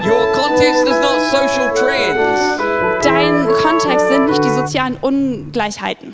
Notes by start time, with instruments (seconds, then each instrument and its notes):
0.00 tuba C#4, trombone E4, horn A4, trumpet A5
0.44 trombone B3, tuba D#4, horn B4
0.87 trombone E4, tuba E4, trumpet G#5
1.06 tuba D#4
1.29 tuba C#4, horn C#5
1.54 tuba B3
1.71 tuba A3, trumpet F#5
1.96 tuba G#3
2.13 tuba A3, trombone D4, horn F#4
2.37 tuba D4
2.57 tuba G#3, horn E4, trombone E4, trumpet B4
2.80 tuba F#3, horn A4
3.00 tuba E3, horn G#4, trumpet E5
3.21 trumpet D5
3.43 tuba A3, horn A4, trumpet C#5
3.84 tuba F#3, trombone D4, trumpet D5
4.10 trombone E4
4.27 tuba D3, trombone F#4, trumpet B4